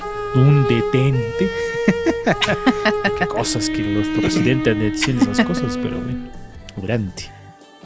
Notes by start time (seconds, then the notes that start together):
0.00 G#4
1.13 A#4
2.30 G#4
3.42 D#4
5.14 B3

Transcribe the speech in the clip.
un detente. Qué cosas que nuestro presidente anda diciendo esas cosas, pero bueno, adelante.